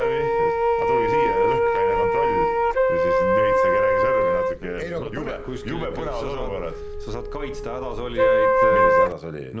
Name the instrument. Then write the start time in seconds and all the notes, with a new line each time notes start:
flute
0.00 A#4
2.75 C5
4.54 G#4
8.17 C5